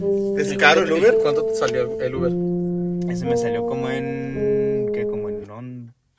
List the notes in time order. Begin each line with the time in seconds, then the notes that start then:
0.00 G3
1.05 A3
2.15 F3
3.23 A#3
4.34 G#3